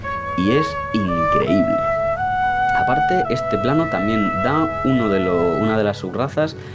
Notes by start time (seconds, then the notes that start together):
0.02 C#5
1.07 D5
1.45 E5
2.16 F#5
3.24 E5